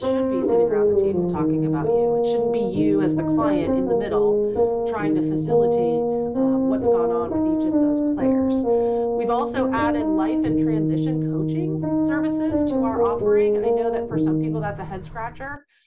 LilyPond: \new Staff \with { instrumentName = "tuba" } { \time 4/4 \tempo 4 = 132 c'4 ais8 gis8 g8 f8 dis4 | ais2 dis4 dis'8 d'8 | c'8 ais8 gis4 ais4 dis4 | ais2 c'4 ais4 |
dis'4 d'4 c'4 ais4~ | ais4 c'8 d'8 dis'4 dis4~ | dis2 dis'4. d'8 | c'8 ais8 gis4 ais4 dis4 | }